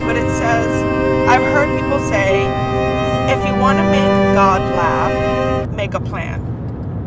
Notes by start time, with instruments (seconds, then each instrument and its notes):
0.00 cello C4, saxophone D#4, viola G4, violin C5
2.24 cello C3, saxophone G4, viola C5, violin D#5
3.38 cello G3, viola B4, violin D5
4.51 cello C4, viola C5, violin D#5